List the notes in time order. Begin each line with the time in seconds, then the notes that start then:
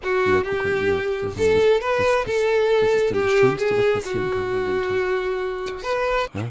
0.03 F#4
0.44 G4
1.37 A4
1.81 B4
2.26 A4
3.13 G4
3.58 G#4
4.04 F#4
5.82 B4